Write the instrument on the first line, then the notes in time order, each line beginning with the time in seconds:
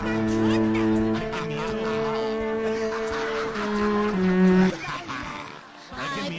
cello
0.01 A2
1.19 A3
3.53 G#3
4.12 F#3